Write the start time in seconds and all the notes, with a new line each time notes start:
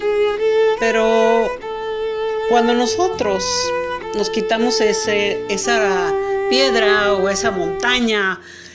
0.00 G#4
0.39 A4
0.77 B4
1.61 A4
3.20 B4
4.02 A4
5.62 G4